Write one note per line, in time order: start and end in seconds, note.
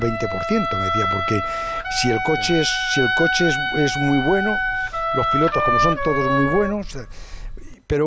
0.00 1.84 E5
1.84 4.90 F#5
4.92 5.51 E5
5.51 5.95 D5
5.95 6.72 C#5